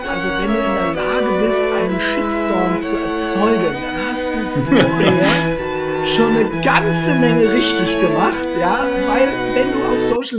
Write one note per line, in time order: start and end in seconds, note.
0.00 0.95 C#4
0.00 0.96 C#5
0.00 0.46 F#5
0.07 0.93 A#3
0.47 0.93 E5
0.93 1.39 B3
0.93 1.87 F#4
0.93 2.82 B4
0.93 1.86 D5
1.45 1.90 A3
1.87 2.82 G#3
1.87 3.72 E4
1.87 2.80 E5
2.80 3.72 A3
2.80 3.74 C#5
2.80 4.65 F#5
3.72 4.64 B3
3.72 4.64 D#4
3.72 7.42 B4
4.64 5.56 E3
4.64 5.57 E4
4.64 5.57 G#5
5.57 6.51 D#3
5.57 6.50 F#4
5.57 6.50 A5
6.50 7.43 E3
6.50 8.79 E4
6.50 7.42 G#5
7.42 8.33 A3
7.42 8.32 C#5
7.42 7.87 F#5
7.87 8.10 G#5
8.12 8.33 A5
8.32 9.25 B3
8.32 9.70 B4
8.32 10.16 F#5
8.79 9.25 C#4
9.25 10.16 B2
9.25 10.16 D#4
9.70 10.16 A4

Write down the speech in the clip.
also wenn du in der Lage bist, einen Shitstorm zu erzeugen, dann hast du vorher schon eine ganze Menge richtig gemacht, ja, weil wenn du auf Social